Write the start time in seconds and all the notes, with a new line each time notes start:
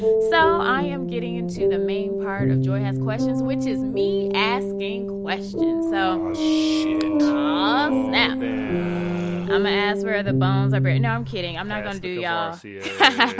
0.00 A3
0.40 G3
0.76 F3
1.58 G3
2.38 C3
3.17 C4
3.93 G3
5.57 E4
6.33 D#4
7.11 D4
7.87 C4
8.68 F3
9.46 G3
10.27 C3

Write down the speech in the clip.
so I am getting into the main part of Joy has questions, which is me asking questions. So. Oh shit. Aw, snap. damn. I'm gonna ask where the bones are buried. No, I'm kidding. I'm not gonna do y'all.